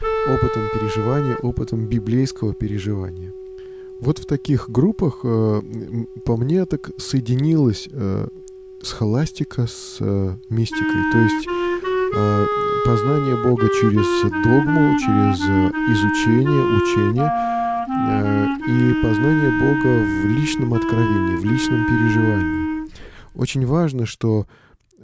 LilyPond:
\new Staff \with { instrumentName = "clarinet" } { \time 4/4 \tempo 4 = 84 a'2 fis'2~ | fis'1~ | fis'1~ | fis'2. dis'4 |
f'8 fis'8 gis'2 g'8 f'8 | dis'8 d'8 c'8 d'8 dis'4 f'4 | ais4 c'8 cis'8 dis'2~ | dis'4 e'4 dis'2 | }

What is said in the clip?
опытом переживания, опытом библейского переживания. Вот в таких группах, э, по мне, так соединилась э, схоластика с э, мистикой. То есть познание Бога через догму, через изучение, учение и познание Бога в личном откровении, в личном переживании. Очень важно, что